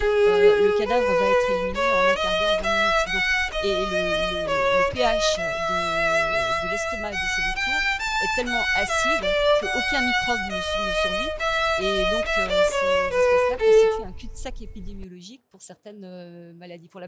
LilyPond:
\new Staff \with { instrumentName = "violin" } { \time 4/4 \tempo 4 = 137 gis'2 b'2 | cis''4 dis''4 e''4 fis''4 | dis''2~ dis''16 cis''4 dis''8.~ | dis''16 e''2.~ e''8.~ |
e''16 fis''4 g''4 a''4 fis''8.~ | fis''16 e''8. d''4 fis''2 | dis''2 e''4 dis''4 | e''8 d''8 cis''4 b'4 a'4 | }